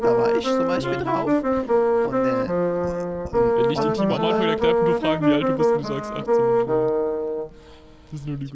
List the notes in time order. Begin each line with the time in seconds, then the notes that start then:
0.00 A#3
0.42 C4
0.82 F4
1.05 E4
1.25 D4
1.42 C4
1.67 A#3
2.11 C4
2.46 F3
3.32 A#3
3.76 A3
3.96 G3
4.16 A3
4.58 A#3
5.01 D#4
5.20 D4
5.40 C4
5.57 A#3
5.83 G#3
6.26 A#3
6.66 D#3